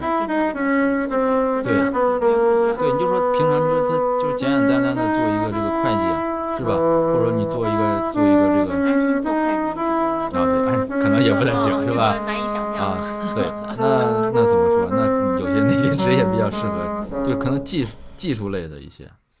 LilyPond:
\new Staff \with { instrumentName = "bassoon" } { \time 4/4 \tempo 4 = 109 e'8 dis'8 cis'4 c'4 cis'8 b8 | ais4 b2. | cis'4 dis'4 e'2 | e4.~ e16 e'4 d'4 cis'16~ |
cis'8. dis'4 e'4 c'4 cis'16~ | cis'8. cis4 gis2~ gis16~ | gis4 a4 ais4 c'4 | cis'4 fis4 gis4 cis4 | }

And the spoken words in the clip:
在警察里边属于异类，不一样，与别人不一样。对，你就说平常你就是他就是简简单单的做一个这个会计啊，是吧？或者说你做一个做一个这个安心做会计，这个啊对，安可能也不太行，是吧？难以想象啊。对， 那那怎么说？那有些那些职业比较适合？就是可能技术技术类的一些。